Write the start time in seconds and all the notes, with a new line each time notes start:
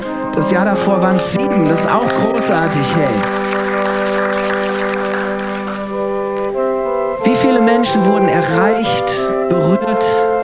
0.00 G#3 C4 D#4 C5
0.34 G3
0.67 F3 G#4 D5
1.30 G3 B3 G4
1.63 D#5
1.93 C3 C4
2.60 G3 B3 D5
5.86 G4 B4
6.52 C4 C5 E5
6.82 B3
7.18 A3 A4 F5
7.84 E3 G4 G5
8.48 A3 A4 F5
8.81 B3 G4 D5
9.14 C4 E5
9.50 C5
9.79 A3 A4 F5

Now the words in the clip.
Das Jahr davor waren es sieben. Das ist auch großartig, hey. Wie viele Menschen wurden erreicht, berührt,